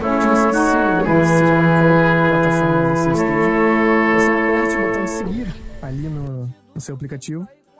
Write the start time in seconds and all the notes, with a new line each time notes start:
0.00 A3 C#4 E4 C#5
0.51 D#4 F#4
1.03 E3 E4 G#4 B4
3.13 A3 A4 C#5